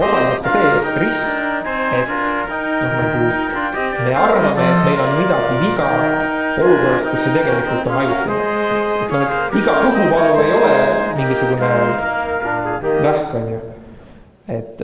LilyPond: <<
  \new Staff \with { instrumentName = "clarinet" } { \time 4/4 \tempo 4 = 145 dis''4 f''4 g''2 | gis''2 g''2~ | g''2 f''8 dis''8 d''8 dis''8 | d''2 g''2 |
gis''4 g''2 f''4 | dis''2 f''4 g''4~ | g''4 gis''2 g''4 | f''2. dis''4 | }
  \new Staff \with { instrumentName = "trumpet" } { \time 4/4 c''4 ais'2. | c''4 ais'2.~ | ais'4 dis''8 d''8 c''8 ais'8 a'4 | ais'1~ |
ais'2. gis'8 ais'8 | c''2 cis''8 c''8 ais'4 | dis''8 cis''8 c''2 g'4 | c''4 ais'4. gis'8 g'4 | }
  \new Staff \with { instrumentName = "trombone" } { \time 4/4 g'4 f'4 dis'2~ | dis'4 f'4 dis'2~ | dis'8 f'8 g'4 c'4 f'4~ | f'2 dis'2 |
f'4 dis'4 cis'8 dis'8 f'8 fis'8 | gis'2. g'8 f'8 | dis'1~ | dis'2 d'4 ais4 | }
  \new Staff \with { instrumentName = "cello" } { \time 4/4 c'4 d'4 dis'4 d'4 | c'4 d'4 dis'4 dis4 | dis'8 d'8 c'8 ais8 a8 g8 f4 | ais4 ais,4 dis4 dis'4 |
d'4 dis'4 ais8 c'8 cis'4 | gis2 cis'8 ais8 dis'8 cis'8 | c'8 ais8 gis2 ais4 | gis4 ais4 ais,4 dis4 | }
>>